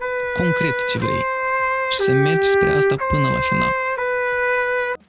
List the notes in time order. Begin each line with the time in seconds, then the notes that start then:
0.00 B4
1.01 C5
1.99 G4
2.99 C5
3.97 B4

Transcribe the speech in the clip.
concret ce vrei și să mergi spre asta până la final.